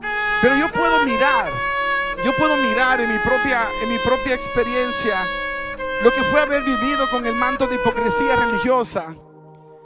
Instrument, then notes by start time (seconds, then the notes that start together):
oboe
0.02 G#4
0.72 A#4
1.07 C5
1.45 C#5
2.17 C5
2.88 G#4
3.59 C5
4.32 C#5
5.78 C5
6.51 D#5
7.23 C#5
7.60 B4
7.94 A#4